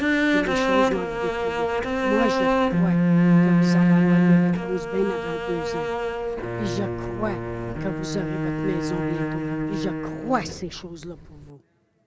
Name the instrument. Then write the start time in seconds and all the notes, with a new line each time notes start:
cello
0.00 D4
0.46 C4
0.92 A#3
1.83 C4
2.71 F3
4.55 A#3
6.41 A#2
7.75 D#3